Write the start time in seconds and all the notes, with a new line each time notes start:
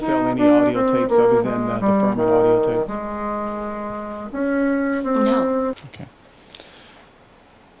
0.00 D#4
0.37 D4
0.73 C4
1.09 A#3
1.43 G#3
1.80 G3
2.15 D#3
2.87 G#3
4.32 C#4
5.03 C4